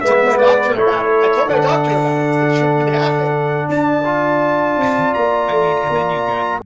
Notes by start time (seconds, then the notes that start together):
0.00 G#3 B3 B4 E5
0.37 D5
0.74 A3 E4 A4 C#5
1.47 D3 D4 F#5
3.68 D4 D5 A5
4.05 F4
4.76 C4
5.13 A#3 A#5
5.50 A3
5.89 A#3